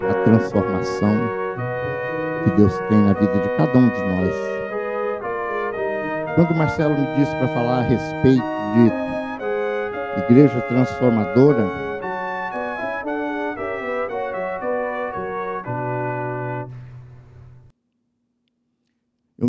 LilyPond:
<<
  \new Staff \with { instrumentName = "trumpet" } { \time 4/4 \tempo 4 = 115 fis'4 cis''2 dis''4~ | dis''4 cis''4 dis''2~ | dis''2 d''4 dis''4 | f''4 g''2. |
ais''4 gis''4 fis''4 f''4~ | f''2 fis''4 a''4 | gis''4 fis''4 e''4 fis''8 e''8 | d''4 cis''4 b'2 | }
  \new Staff \with { instrumentName = "horn" } { \time 4/4 cis'4 fis'4 ais'4 b'4~ | b'4 ais'4 b'2 | cis''4 b'4 ais'2~ | ais'1 |
dis''2 c''4 cis''4~ | cis''1 | d''8 e''8 a'8 gis'8 ais'8 b'8 cis''4 | b'4 ais'4 fis'2 | }
  \new Staff \with { instrumentName = "trombone" } { \time 4/4 ais4 cis'4 fis'2~ | fis'1 | ais'4 gis'4 f'4 dis'4~ | dis'8 d'8 dis'2. |
fis'4 dis'4 gis'2~ | gis'2 cis'4 fis'4~ | fis'8 e'8 d'4 g'4 fis'4~ | fis'2 d'2 | }
  \new Staff \with { instrumentName = "tuba" } { \time 4/4 fis4 ais4 fis4 b,8 cis8 | dis8 e8 fis4 b2 | g4 gis4 ais8 gis8 g8 dis8 | ais4 dis2. |
dis'4 c'4 gis4 cis'4~ | cis'2 a8 gis8 fis4 | b8 cis'8 d'4 cis'8 b8 ais8 fis8 | b4 fis4 b,2 | }
>>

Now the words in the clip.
à transformação que Deus tem na vida de cada um de nós. Quando o Marcelo me disse para falar a respeito de igreja transformadora, Eu